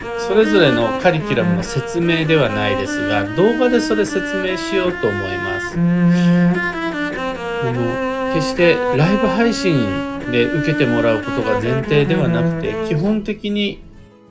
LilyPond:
\new Staff \with { instrumentName = "cello" } { \time 4/4 \tempo 4 = 147 ais4 dis'8 d'8 c'8 ais8 gis8 f8 | ais4 dis'8 d'8 c'4 d'4 | dis'2 d'4 e'4 | f'2 f2 |
f'8 e'8 d'8 c'8 ais4 c'4~ | c'4 b4 c'4 cis'4~ | cis'4 d'2~ d'8 cis'8 | b8 a8 gis8 fis8 e4 a4 | }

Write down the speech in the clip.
それぞれのカリキュラムの説明ではないですが、動画でそれ説明しようと思います。あの、決してライブ配信で受けてもらうことが前提ではなくて、基本的に